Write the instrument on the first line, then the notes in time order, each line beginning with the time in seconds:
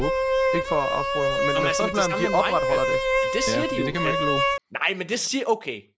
violin
0.00 C5
0.64 C#5
1.94 C5
3.94 C#5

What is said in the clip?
håbe. Ikke for at afspore men, men, Nå, men men altså, spørgsmålet er, om de opretholder det. Jamen, det siger Ja, de jo. det kan man ikke love. Nej, men det siger, okay,